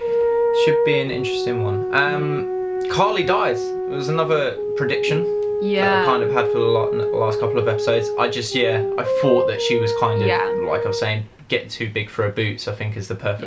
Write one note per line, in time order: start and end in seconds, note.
0.00 1.05 A#4
1.05 4.50 F#4
4.54 8.49 G#4
8.49 9.02 G4
9.02 9.54 C5
9.54 11.14 A#4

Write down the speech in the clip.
should be an interesting one. Um, Karli dies. It was another prediction. that Yeah. I kind of had for the last couple of episodes. I just, yeah, I thought that she was kind of, Yeah. like I was saying, getting too big for her boots, I think is the perfect